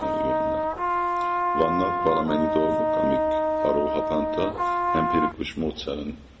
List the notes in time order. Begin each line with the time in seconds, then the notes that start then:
0.00 D#4
0.76 F4
2.26 D#4
4.57 F4